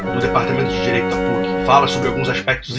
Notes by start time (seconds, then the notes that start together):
0.00 F#3 C#4 A#4 F#5